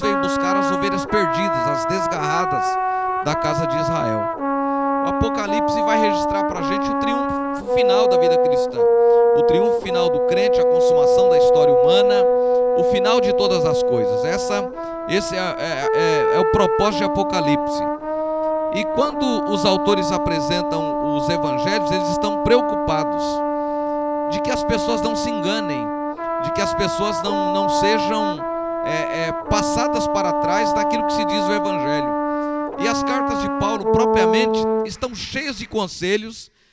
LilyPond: \new Staff \with { instrumentName = "trombone" } { \time 4/4 \tempo 4 = 55 cis'4 e'4 fis'4 e'4 | cis'4 d'4 cis'4 b4 | ais4 b2.~ | b4. e'4 a'4 d'8~ |
d'8 dis'4 d'2~ d'8~ | d'1 | e'4 d'4 e'4 d'4~ | d'2 cis'4 a4 | }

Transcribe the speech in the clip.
veio buscar as ovelhas perdidas, as desgarradas da casa de Israel. O Apocalipse vai registrar para a gente o triunfo final da vida cristã, o triunfo final do crente, a consumação da história humana, o final de todas as coisas. Essa, esse é, é, é, é o propósito de Apocalipse. E quando os autores apresentam os evangelhos, eles estão preocupados de que as pessoas não se enganem, de que as pessoas não, não sejam é, é, passadas para trás naquilo que se diz o evangelho. E as cartas de Paulo, propriamente, estão cheias de conselhos,